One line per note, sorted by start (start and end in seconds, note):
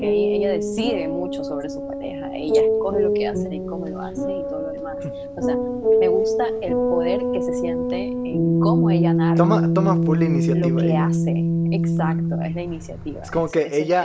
0.00 0.83 G#3
0.83 2.48 C#4
2.48 2.90 A3
2.91 3.32 G#3
3.33 4.16 F#3
4.16 5.41 C#4
5.41 5.82 B3
5.82 6.65 A3
6.67 8.31 B3
8.31 12.48 E3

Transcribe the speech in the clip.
Ella decide mucho sobre su pareja, ella escoge lo que hace y cómo lo hace y todo lo demás. O sea, me gusta el poder que se siente en cómo ella narra. Toma, toma full iniciativa. Lo que hace, exacto, es la iniciativa. Es como que ella...